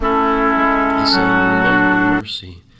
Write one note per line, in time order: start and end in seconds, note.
0.00 0.55 A3
0.00 1.66 C#4
0.00 1.11 E4
0.00 2.21 A4
0.56 1.11 G#3
1.11 2.21 F#3
1.11 2.21 F#4
1.66 2.21 D4